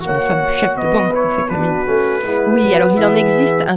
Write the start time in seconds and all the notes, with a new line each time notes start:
0.00 A#3 F#4 C#5 F#5
0.75 B3 B4 D#5
1.12 E4 C#5
1.48 D4 F#4 B4
1.85 A3 C#4
2.23 G#3 B3 E4
2.61 F#3 F#4
2.95 E3 G#4 E5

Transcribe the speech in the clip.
sur les femmes chefs de bande qu'on fait, Camille. Oui, alors il en existe un